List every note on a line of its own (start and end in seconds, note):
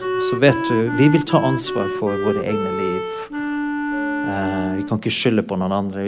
0.00 0.41 F#4
0.43 0.84 E4
0.84 1.25 D4
1.25 1.62 E4
1.62 2.03 F#4
2.03 2.44 G4
2.45 3.27 A4
3.30 4.91 D4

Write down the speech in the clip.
Så vet du, vi vil ta ansvar for våre egne liv. Eh, vi kan ikke skylde på noen andre.